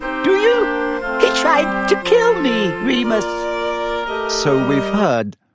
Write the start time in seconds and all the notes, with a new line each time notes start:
0.00 C4 D#4 G4 C5
0.50 A#3 D4
1.00 A3 C4 F4
1.53 G3 G4
2.01 F3 F4 A4
3.02 A#3 A#4 D5
4.06 A3 G4 D#5
4.58 G3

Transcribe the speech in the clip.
do you? He tried to kill me, Remus. So we've heard,